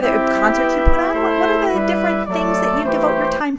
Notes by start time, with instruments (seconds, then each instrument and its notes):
0.00 bassoon C4, clarinet E4, oboe G4, flute E5
0.54 bassoon B3
1.13 bassoon A3, oboe C5
1.68 bassoon G3, oboe B4
2.25 bassoon F#3, clarinet A3, oboe A4, flute D5
2.83 bassoon E3, oboe G4, flute C5